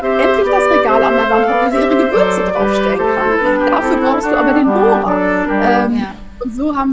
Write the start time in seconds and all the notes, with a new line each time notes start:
0.00 C4 G4 C5 E5
0.42 B3 D5
0.86 C4 C5 E5
1.26 A3 A4 F5
1.47 B3 D5
1.70 C4 G4 E5
1.90 C5
2.09 F#3 A4 D5
2.54 G3 G4 B4
2.97 A3 A4 C5
3.17 F#4
3.29 E4
3.36 B3 D4 B4
3.59 G4
3.80 C4 E4 A4
4.00 F#4
4.10 E4
4.22 D4 F#4
4.44 C4
4.62 G3 B3 D4 G4
5.04 F#3 D4 A4 D5
5.45 G3 G4 A#4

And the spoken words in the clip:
endlich das Regal an der Wand hat, wo sie ihre Gewürze draufstellen kann. Ja. Dafür brauchst du aber den Bohrer. Ähm, ja. Und so haben